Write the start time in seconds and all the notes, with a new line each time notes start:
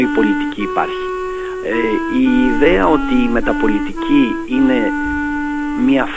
0.00 D4
0.56 F#4
1.68 E4
2.21 D4
2.82 C#4
3.38 D4
3.92 E4
4.48 D4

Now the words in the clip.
η πολιτική υπάρχει. Ε, η ιδέα ότι η μεταπολιτική είναι μια